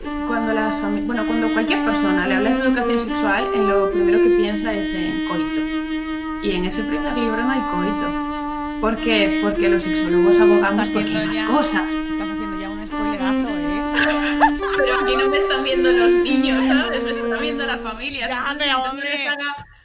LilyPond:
\new Staff \with { instrumentName = "viola" } { \time 4/4 \tempo 4 = 107 d'2 dis'4 d'4 | c'4 ais8 d'8 g'4 f'4 | dis'1 | d'1 |
dis'4 f'8 dis'8 f'4 dis'4~ | dis'2. d'8 c'8 | d'2 g'2 | f'4 c'4 ais2 | }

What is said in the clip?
cuando las bueno, cuando cualquier persona le hablas de educación sexual, en lo primero que piensa es en coito. Y en ese primer libro no hay coito. ¿Por qué? Porque los sexólogos abogamos por más cosas. Estás haciendo ya un spoilerazo, ¿eh? pero aquí no me están viendo los niños, ¿sabes? Me están viendo la familia. Ya, pero hombre.